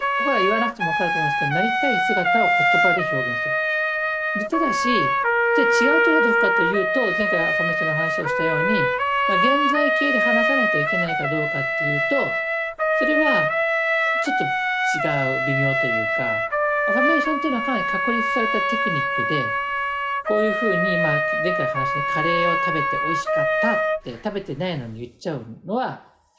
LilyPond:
\new Staff \with { instrumentName = "trumpet" } { \time 4/4 \tempo 4 = 80 cis''4 gis''4 fis''4 f''4 | dis''2 cis''4 ais'4~ | ais'4 dis''2 b'4 | cis''4 dis''4. e''16 fis''16 e''4~ |
e''4 dis''4 e''4 fis''4 | e''2 d''4 cis''4~ | cis''2. dis''4~ | dis''4 cis''2 dis''4 | }